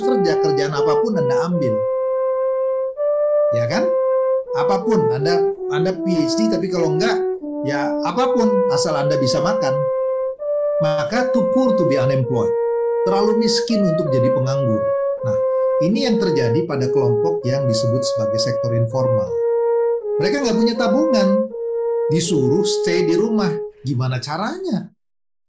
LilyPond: \new Staff \with { instrumentName = "horn" } { \time 4/4 \tempo 4 = 81 g'4 a'8 b'8 c''2 | d''4 c''4 b'8 a'8 g'8 fis'8 | e'4 fis'4 d'4 b'4 | c''2 d''4 c''4~ |
c''8 ais'2 dis''8 c''8 cis''8~ | cis''8 c''4 ais'4 gis'4 cis''8~ | cis''4. c''8 ais'4 gis'8 ais'8 | c''4 ais'4 gis'2 | }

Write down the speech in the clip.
kerja. Kerjaan apa pun Anda ambil. Ya kan? apa pun Anda Anda PhD tapi kalau enggak ya apa pun asal Anda bisa makan maka too poor to be unemployed terlalu miskin untuk jadi penganggur nah ini yang terjadi pada kelompok yang disebut sebagai sektor informal mereka nggak punya tabungan disuruh stay di rumah gimana caranya